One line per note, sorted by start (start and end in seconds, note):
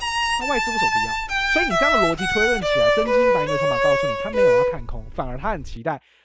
0.00 0.41 A#5
0.41 1.28 A5
1.28 1.70 G5
1.70 2.13 E5
2.18 2.61 F#5
2.61 3.05 D5
3.06 3.46 B4
3.46 4.32 C#5
4.32 4.76 B4